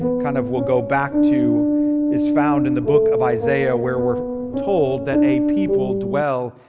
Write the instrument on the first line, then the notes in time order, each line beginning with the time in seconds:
tuba
0.00 B3
0.56 C#4
1.12 D4
2.85 A3
3.40 A#3
3.96 B3
4.53 C#4
5.11 D4
5.67 G3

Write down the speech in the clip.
kind of will go back to is found in the book of Isaiah, where we're told that a people dwell